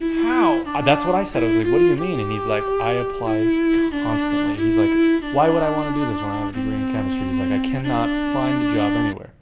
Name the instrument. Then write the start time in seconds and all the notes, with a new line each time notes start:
viola
0.00 E4
0.65 D4
1.34 E4
1.63 F4
1.97 G4
3.26 E4
3.91 D4
4.58 E4
5.21 D4
6.53 C4
7.83 D4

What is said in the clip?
how. I- That's what I said. I was like, what do you mean? And he's like, I apply constantly. He's like, why would I want to do this when I have a degree in chemistry? He's like, I cannot find a job anywhere.